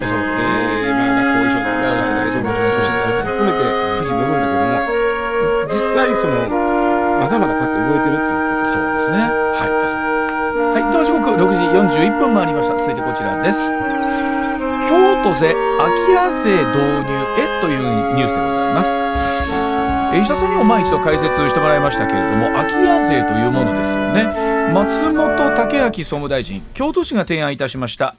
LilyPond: <<
  \new Staff \with { instrumentName = "flute" } { \time 4/4 \tempo 4 = 74 c''4 f''4. fis''16 gis''16 fis''4~ | fis''4 f''4 cis''4 dis''4 | f''4 g''2.~ | g''4 f''2. |
g''2 gis''4 ais''4 | gis''2 f''2 | fis''4 a''4 g''2 | fis''4 e''2 d''4 | }
  \new Staff \with { instrumentName = "oboe" } { \time 4/4 gis'2. cis''4 | dis''4 cis''2 c''8 b'8 | ais'1~ | ais'1~ |
ais'2 c''4 cis''4 | dis''4 c''4 cis''2~ | cis''2 d''4 a'4~ | a'4 b'4 a'8 g'8 fis'4 | }
  \new Staff \with { instrumentName = "clarinet" } { \time 4/4 dis'4 cis'4 dis'4 ais'4 | gis'2 ais'4 gis'4 | f'4 dis'2.~ | dis'4 d'2. |
dis'2. g'8 f'8 | dis'4 gis'2. | cis'4 fis'2 e'4 | d'2 cis'4 a4 | }
  \new Staff \with { instrumentName = "bassoon" } { \time 4/4 gis4 cis'4 c'4 ais4 | c'4 cis'4 ais4 c'4 | d'4 dis'2 dis4~ | dis4 ais2. |
dis'4 cis'4 c'4 ais4 | c'4 gis4 cis'2 | a8 gis8 fis4 b4 cis'4 | d'4 g4 a4 d4 | }
>>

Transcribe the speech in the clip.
えー、まあ後遺症のある方やらいろいろ苦しんであるとも含めて記事載るんだけども、実際そのまだまだこうやって動いてるっていうこと。そうですね、はいだそうでございます。はいでは時刻6時41分回りました。続いてこちらです。京都勢空き家税導入へというニュースでございます。石田さんにも前一度解説してもらいましたけれども空き家税というものですよね。松本武明総務大臣京都市が提案いたしました。